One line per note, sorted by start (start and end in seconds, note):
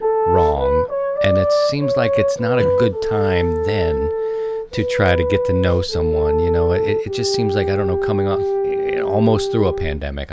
0.01 0.57 A4
0.57 0.86 B4
0.88 1.16 C#5
1.16 1.75 D5
1.78 2.37 C#5
2.37 2.92 B4
2.92 4.68 A4
4.71 5.89 B4
5.89 7.06 A4
7.06 10.00 G4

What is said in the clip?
wrong, and it seems like it's not a good time then to try to get to know someone. You know, it, it just seems like I don't know coming up almost through a pandemic.